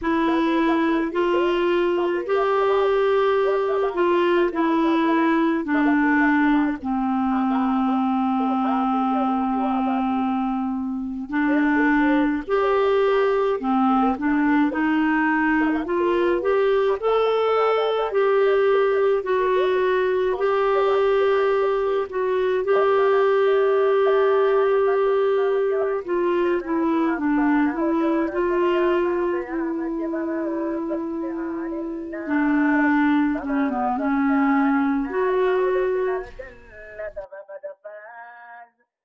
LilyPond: \new Staff \with { instrumentName = "clarinet" } { \time 4/4 \tempo 4 = 53 e'4 f'4 g'4. f'8 | e'4 d'4 c'2~ | c'2 d'4 g'4 | c'8 d'8 dis'4 f'8 g'8 a'4 |
g'4 fis'4 g'4. fis'8 | g'2. f'8 e'8 | d'8 e'8 f'4 e'2~ | e'8 d'4 cis'16 b16 cis'4 fis'4 | }